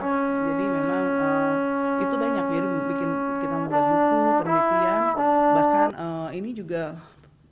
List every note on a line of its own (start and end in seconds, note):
0.00 3.70 C#4
3.70 4.44 D4
4.45 5.16 E4
5.16 5.90 D4